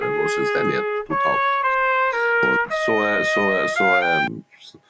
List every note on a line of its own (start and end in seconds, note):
0.00 1.06 G#4
1.10 1.63 C#5
1.63 2.12 C5
2.12 2.66 A#4
2.70 3.75 D#5
3.75 4.02 F5
4.02 4.28 G5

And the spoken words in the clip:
vår selvstendighet totalt. Så, så, eh,